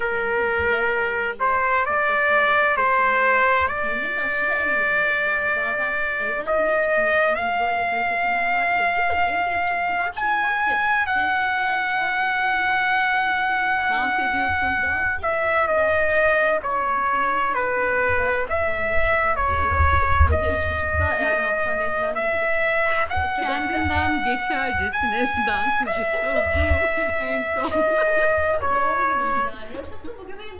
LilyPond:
\new Staff \with { instrumentName = "trumpet" } { \time 4/4 \tempo 4 = 65 ais'4. c''8 d''4 c''4 | d''2. dis''4 | f''2. gis''4 | fis''1~ |
fis''8 e''8 dis''4 cis''4 b'4 | e''4 cis''4 dis''2 | e''4 fis''2 gis''4 | e''2 dis''4 cis''4 | }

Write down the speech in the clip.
Kendi birey olmayı, tek başına vakit geçirmeyi, hani kendimle aşırı eğleniyorum. Yani bazen evden niye çıkmıyorsun? Hani böyle karikatürler vardır ya. Cidden evde yapacak o kadar şeyim var ki. Kendi kendime yani şarkı söylüyorum işte ne bileyim ben. Dans ediyorsun. Dans ediyorum. Dans ederken en son bir kemiğimi falan kırıyordum. Gerçekten bu şaka yapmıyorum. Gece üç buçukta yani hastaneye falan gittik. Kendinden geçercesine dans ediyordu en son. Böyle doğum günümdü yani. Yaşasın bugün benim